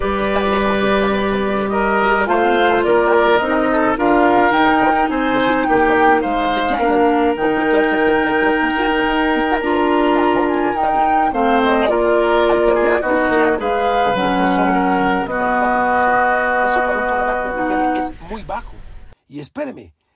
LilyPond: <<
  \new Staff \with { instrumentName = "flute" } { \time 4/4 \tempo 4 = 106 d''2. dis''4 | f''4 d''4 dis''4 f''4 | g''4 gis''4 g''4 f''4~ | f''4 g''2.~ |
g''4 ais''4. gis''8 g''4 | f''8 dis''8 d''2 dis''4 | f''4 fis''2 dis''4~ | dis''2. fis''4 | }
  \new Staff \with { instrumentName = "oboe" } { \time 4/4 b'2. ais'4 | c''4 ais'4. a'8 ais'4~ | ais'4 c''4 g'4 c''4 | ais'1~ |
ais'1 | c''4 ais'4. gis'8 fis'4 | b'2 ais'4 fis'4~ | fis'1 | }
  \new Staff \with { instrumentName = "clarinet" } { \time 4/4 g'1 | f'2 dis'4 f'4 | dis'1 | d'4 dis'2.~ |
dis'4 f'2 dis'4 | c'4 f'2 dis'4 | gis'4 cis'2 b4~ | b2. dis'4 | }
  \new Staff \with { instrumentName = "bassoon" } { \time 4/4 g1 | a4 ais4 c'4 d'4 | dis'4 c'4 ais4 gis4 | ais4 dis2. |
dis'4 d'2 dis'4 | a4 ais2 b8 ais8 | gis4 fis2 b4~ | b1 | }
>>